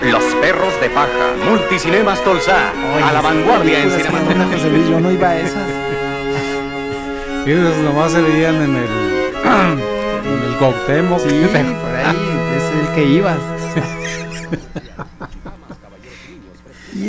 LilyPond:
<<
  \new Staff \with { instrumentName = "violin" } { \time 4/4 \tempo 4 = 132 b'4 cis''4 dis''4 cis''4 | dis''4 f''4 fis''4 dis''4 | f''4 dis''2 f''4~ | f''1 |
fis''8 gis''2. fis''8~ | fis''8 e''4 dis''4 e''4 fis''8 | e''8 dis''4 e''2~ e''8~ | e''1 | }
  \new Staff \with { instrumentName = "violin" } { \time 4/4 fis'2 b'4 cis''4 | b'2 ais'4 gis'4~ | gis'4 ais'4 gis'2~ | gis'1~ |
gis'4. cis''4 dis''8 cis''4 | c''8 cis''4 c''4 cis''4.~ | cis''8 b'2.~ b'8~ | b'1 | }
  \new Staff \with { instrumentName = "viola" } { \time 4/4 dis'4 fis'2.~ | fis'4 gis'4 cis'4 dis'4 | cis'2 c'4 cis'4~ | cis'1~ |
cis'8 dis'4 e'4 dis'8 e'8 fis'8~ | fis'8 gis'2. fis'8~ | fis'4. gis'2~ gis'8~ | gis'1 | }
  \new Staff \with { instrumentName = "cello" } { \time 4/4 b4 ais4 b4 ais4 | b4 ais8 gis8 ais4 c'4 | cis'4 fis4 gis4 cis4~ | cis2.~ cis8 cis'8~ |
cis'8 c'4 ais4 c'8 cis'8 dis'8~ | dis'8 cis'4 gis4 cis'4 ais8~ | ais8 b4 e2~ e8~ | e1 | }
>>